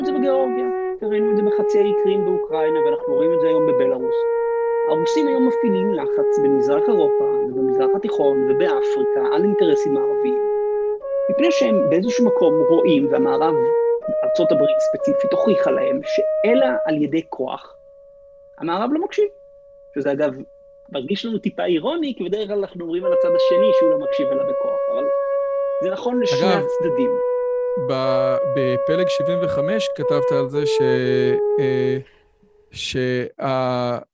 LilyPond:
\new Staff \with { instrumentName = "horn" } { \time 4/4 \tempo 4 = 60 fis'4 gis'4. ais'8 b'4 | ais'2 gis'4. g'8 | gis'2. cis''4 | b'4 ais'4 dis''4 cis''4 |
dis''4 cis''2.~ | cis''2. c''4 | cis''2 b'2 | cis''2 b'8 a'8 gis'4 | }